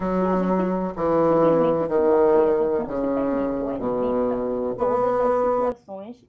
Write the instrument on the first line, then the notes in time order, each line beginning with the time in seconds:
bassoon
0.00 F#3
0.95 E3
1.88 D#3
2.87 C#3
3.78 B2
4.77 B3